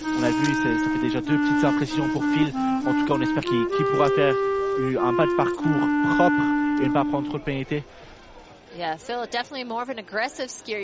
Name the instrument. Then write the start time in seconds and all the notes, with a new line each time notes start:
clarinet
0.00 D#4
1.23 D4
1.86 D#4
2.16 D4
2.51 C4
2.81 D4
3.08 D#4
3.43 F4
3.68 G4
4.95 F4
5.57 D4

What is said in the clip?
on a vu, ça fait déjà deux petites impressions pour Phil. En tout cas, on espère qu'il pourra faire un pas de parcours propre et ne pas prendre trop de pénalités. Yeah, Phil, definitely more of an aggressive skier.